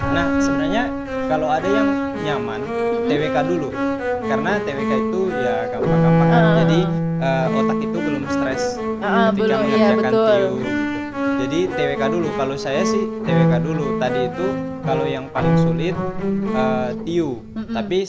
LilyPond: \new Staff \with { instrumentName = "double bass" } { \time 4/4 \tempo 4 = 113 cis'2 c'4 cis'4 | gis4 ais4 c'4 cis'8 b8 | a8 gis8 a4 b4 e4~ | e2 a4 d'8 cis'8 |
b8 a8 g4 a2 | d'4 cis'4 b8 a8 gis4 | a4 e4 a8 b8 c'4 | dis4 e4 fis8 g8 a4 | }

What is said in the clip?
Nah, sebenarnya kalau ada yang nyaman, TWK dulu. Karena TWK itu ya gampang-gampang kan. Ah. Jadi eh, otak itu belum stres Ah, ah, ketika belum, iya, mengerjakan betul. TIU gitu. Jadi TWK dulu. Kalau saya sih TWK dulu. Tadi itu kalau yang paling sulit eh, TIU. Tapi